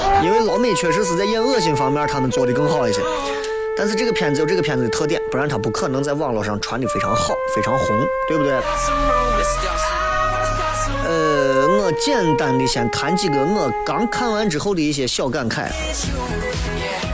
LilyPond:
\new Staff \with { instrumentName = "flute" } { \time 4/4 \tempo 4 = 132 g'8 a'8 b'2 a'4~ | a'4 b'2 a'4~ | a'1~ | a'2. d''4 |
c''2. d''4~ | d''4 dis''2. | cis''4 c''4 ais'2 | gis'1 | }